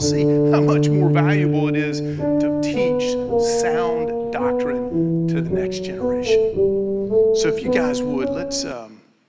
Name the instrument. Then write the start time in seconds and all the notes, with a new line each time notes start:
tuba
0.00 D3
2.19 D4
2.73 B3
3.29 A#3
4.38 B3
4.91 E3
5.49 F#3
6.00 B3
6.25 A3
6.55 G3
7.09 A3
7.65 B3
8.19 C#4